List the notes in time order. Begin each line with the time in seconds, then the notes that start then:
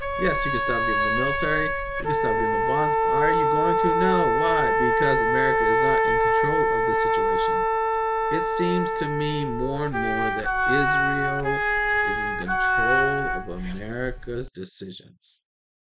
0.00 C#5
2.04 A4
9.91 G4
10.43 F#4
11.43 G#4
12.46 F#4